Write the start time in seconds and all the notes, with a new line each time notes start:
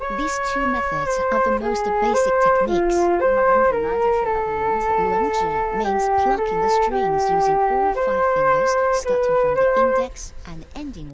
0.00 C#5
1.06 C5
1.61 G#4
2.13 C5
2.67 F4
3.20 C5
3.72 A#4
4.25 A4
5.83 G4
6.37 A4
6.90 G4
7.95 C5
9.04 B4
9.55 C5